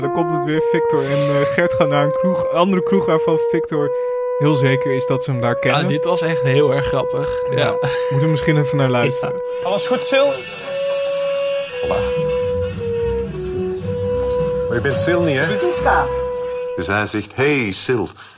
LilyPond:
\new Staff \with { instrumentName = "horn" } { \time 4/4 \tempo 4 = 113 f'4 ais'4 cis''4 c''4~ | c''4 ais'2 b'4~ | b'2 cis''4 b'4~ | b'1~ |
b'1 | cis''2 b'2 | ais'4 fis'4 b'2 | cis''4 b'2. | }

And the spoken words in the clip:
dan komt het weer. Victor en Gert gaan naar een kroeg, andere kroeg waarvan Victor heel zeker is dat ze hem daar Ja, kennen. dit was echt heel erg grappig. Ja. Ja. Moeten we misschien even naar luisteren. Alles goed, Sil? Maar je bent Sil niet, hè? Toeska. Dus hij zegt, hey Sil.